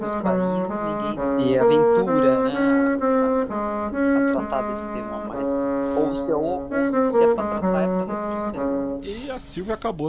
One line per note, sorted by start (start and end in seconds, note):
0.00 0.22 G#3
0.22 0.68 F#3
0.68 1.14 G#3
1.15 1.58 C#3
1.58 2.05 A#3
2.05 2.51 C4
2.52 2.98 C#4
2.99 3.46 C4
3.49 3.91 G#3
3.91 4.37 C#4
4.37 5.29 G#3
5.31 6.69 C#3
6.69 6.91 C#4
6.91 7.12 C4
7.12 7.35 A#3
7.37 7.60 G#3
7.61 8.06 F#3
8.06 8.53 G#3
8.53 9.00 C#3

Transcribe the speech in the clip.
dos países, ninguém se aventura, né, a, a a tratar desse tema mais. Ou se, é, ou, ou se é para tratar, é para retroceder. E a Silvia acabou